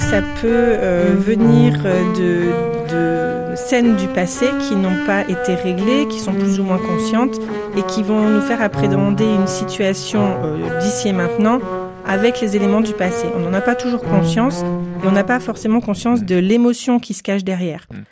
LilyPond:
\new Staff \with { instrumentName = "double bass" } { \time 4/4 \tempo 4 = 124 d'4 b4 g4 d4 | a4 ais4 b2 | c'4 cis'4 d'4 b4 | a4 g4 a4. gis8 |
fis4 cis'4 cis4 fis4~ | fis4 b,4 b4 ais4 | fis4 b4 ais8 gis8 ais4 | b4 e4 f4 fis4 | }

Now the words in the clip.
Ça peut euh, venir de, de scènes du passé qui n'ont pas été réglées, qui sont plus ou moins conscientes et qui vont nous faire appréhender une situation euh, d'ici et maintenant avec les éléments du passé. On n'en a pas toujours conscience et on n'a pas forcément conscience de l'émotion qui se cache derrière.